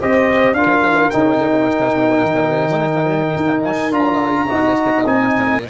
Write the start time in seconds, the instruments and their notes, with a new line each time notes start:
0.00 tuba C4, trombone G4, horn C5, trumpet D#5
0.53 tuba D4, trombone F4, horn A#4, trumpet F5
1.10 trombone D#4, tuba D#4, trumpet G5
2.23 tuba D#3
3.35 tuba D#4
3.63 trumpet G#5
3.91 tuba D4, trombone F4, trumpet A#5
4.48 tuba D#4, trombone F#4, horn D#5
5.04 tuba C4, trombone D#4, trumpet G#5